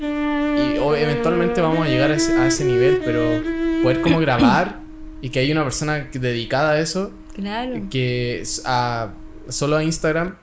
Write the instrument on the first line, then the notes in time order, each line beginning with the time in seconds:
viola
0.00 D4
0.88 A#3
1.71 D#4
2.14 E4
2.58 F#4
3.00 D#4
3.43 E4
4.29 D#4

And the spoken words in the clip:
Y eventualmente vamos a llegar a ese, a ese nivel, pero poder como grabar y que hay una persona dedicada a eso. Claro. Que a solo a Instagram.